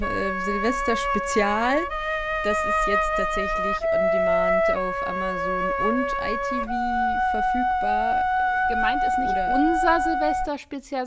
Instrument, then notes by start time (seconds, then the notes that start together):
flute
0.01 C#5
1.89 D#5
3.80 E5
4.74 C#5
6.66 F#5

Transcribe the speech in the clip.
äh, Silvester-Spezial. Das ist jetzt tatsächlich on demand auf Amazon und ITV verfügbar. Gemeint ist nicht Oder- unser Silvester-Spezial,